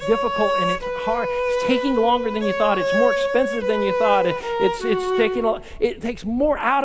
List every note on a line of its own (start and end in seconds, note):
0.00 0.80 C#5
0.80 2.40 B4
2.40 3.60 C#5
3.60 4.40 B4
4.40 4.80 A#4
4.80 5.60 F#4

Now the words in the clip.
difficult and it's hard. It's taking longer than you thought. It's more expensive than you thought. It, it's, it's taking, it takes more out